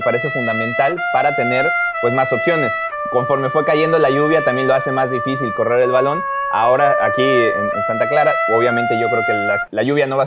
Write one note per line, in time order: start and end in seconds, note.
0.00 0.96 E5
0.96 1.93 F5
1.93 2.90 E5
2.90 5.81 D5
5.81 6.78 C#5
6.78 7.73 D5
7.73 8.68 E5
8.68 9.65 F5